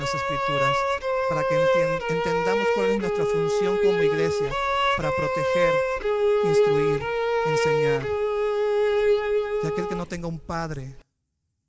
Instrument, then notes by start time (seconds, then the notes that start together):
violin
0.00 C#5
1.00 C5
2.00 A#4
3.00 G#4
4.50 C#5
5.00 C5
6.02 G#4
7.00 A#4
8.02 G#4